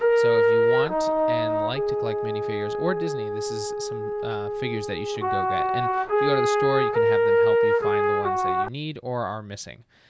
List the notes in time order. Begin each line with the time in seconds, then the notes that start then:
0.00 A#4
0.88 D#4
1.73 G#4
5.21 F#4
6.09 G#4
6.93 A#4
7.81 G#4
8.24 F#4